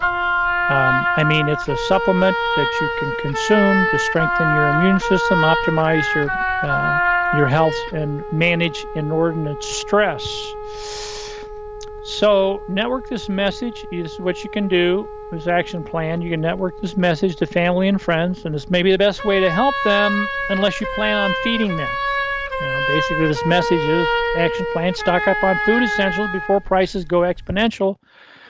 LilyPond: \new Staff \with { instrumentName = "oboe" } { \time 4/4 \tempo 4 = 72 f'2 ais'2 | a'4 f'4 ais'4 gis'8 fis'8 | f'4 ais'8 gis'2~ gis'8~ | gis'1~ |
gis'1~ | gis'2. cis''4~ | cis''4 c''4 cis''4 c''4 | ais'2 gis'2 | }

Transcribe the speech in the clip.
Um, I mean, it's a supplement that you can consume to strengthen your immune system, optimize your uh, your health, and manage inordinate stress. So, network this message. This is what you can do this action plan. You can network this message to family and friends, and this may be the best way to help them unless you plan on feeding them. You know, basically, this message is action plan: stock up on food essentials before prices go exponential.